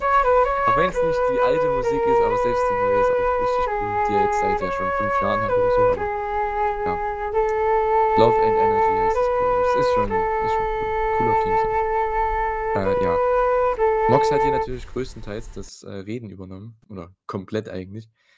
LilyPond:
\new Staff \with { instrumentName = "flute" } { \time 4/4 \tempo 4 = 131 cis''8 b'8 cis''4 b'2 | ais'4 b'2. | gis'2 cis''2 | b'4 gis'2. |
a'1 | b'2 a'2~ | a'1 | b'2 a'2 | }